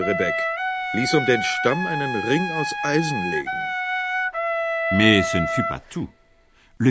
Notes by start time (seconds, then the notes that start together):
0.00 E5
0.57 F#5
1.69 G#5
3.45 F#5
4.33 E5